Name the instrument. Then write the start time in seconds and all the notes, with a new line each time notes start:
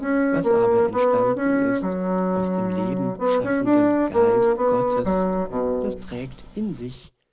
bassoon
0.00 C#4
0.43 A#3
0.92 B3
1.35 C#4
1.81 F#3
3.18 B3
3.44 C#4
3.64 D4
4.13 A#3
4.56 B3
5.04 F#3
5.49 B2